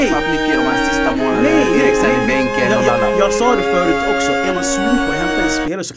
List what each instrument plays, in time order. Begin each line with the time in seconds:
0.00 viola D#4, cello D#4, violin A#4 G5
0.58 cello C#4
1.17 cello C4, violin G#4 G#5
2.28 cello G#3, viola G#4, violin C5
3.42 cello C#4, violin C#5 F5
4.53 cello A#3, viola C#4, violin F#5
5.13 viola D#4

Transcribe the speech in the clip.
fastnat mycket i de här sista månaderna. Nej, nej, Eriksen i men- bänken jag, och lalla. jag, jag sa det förut också, är man sugen på att hämta en spelare som